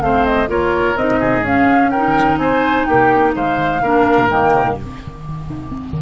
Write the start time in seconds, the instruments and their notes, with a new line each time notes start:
0.00 bassoon A3, clarinet C4, oboe C5, flute F5
0.25 flute D#5
0.47 bassoon A#3, clarinet F4, oboe A#4, flute C#5
0.95 bassoon C4, clarinet D#4, flute D#5
1.19 oboe G#4
1.41 bassoon C#4, clarinet C#4, flute F5
1.89 clarinet D#4, oboe A#4, flute G5
2.37 bassoon C4, oboe C5, flute G#5
2.85 bassoon A#3, oboe G4, flute G5
3.35 bassoon G#3, oboe C5, flute F5
3.82 bassoon A#3, clarinet D4, oboe A#4
4.29 bassoon D#3, clarinet A#3, flute G5